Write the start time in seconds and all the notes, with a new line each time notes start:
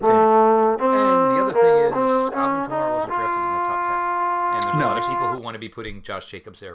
0.01 A3
0.79 C4
1.52 A#3
1.93 C4
2.33 C#4
2.69 D#4
3.09 F4